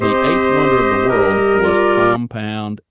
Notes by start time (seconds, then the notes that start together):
0.00 C4 G4 C5 D#5
1.09 G3 A#4
1.61 F4 D5